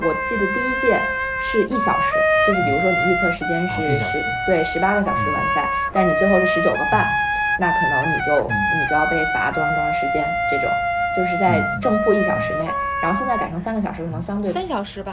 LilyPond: \new Staff \with { instrumentName = "trumpet" } { \time 4/4 \tempo 4 = 142 c''1 | cis''4 dis''4 f''2 | fis''1 | cis''2 dis''2 |
gis''2 a''4 gis''8 fis''8 | gis''4 fis''4. f''4.~ | f''1 | dis''2 cis''2 | }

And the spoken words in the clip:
我记得第一届是一小时，就是比如说你预测时间哦是十、对十八个小时完赛，但是你最后是十九个半，那可能你就、嗯你就要被罚多长多长时间这种。就是在正负一小时内，然后现在改成三个小时，可能相对三小时吧。